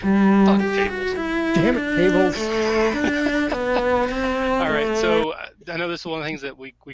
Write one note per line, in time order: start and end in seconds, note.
0.03 0.59 G3
0.59 0.88 G4
0.89 1.15 F#4
1.15 1.74 E4
1.75 2.33 D4
2.35 2.92 A3
2.92 3.51 D4
3.51 4.09 B3
4.09 4.67 C4
4.67 5.24 A3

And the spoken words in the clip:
Fuck tables. Damn it, tables. all right, so uh, I know this is one of the things that we, we